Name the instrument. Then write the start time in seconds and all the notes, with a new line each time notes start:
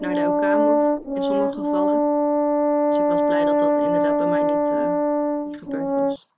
horn
0.00 D4
1.04 C#4
1.53 D4
5.66 C#4